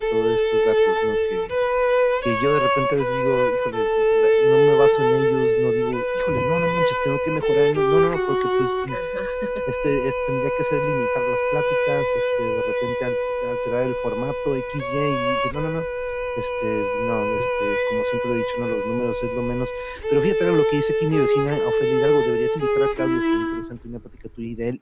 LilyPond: \new Staff \with { instrumentName = "violin" } { \time 4/4 \tempo 4 = 81 a'2 b'4 cis''4 | b'4 a'2. | b'2 a'8 g'8 fis'4 | b'1~ |
b'1 | cis''4 b'2.~ | b'2. a'4~ | a'8 gis'8 a'4. gis'8 e'4 | }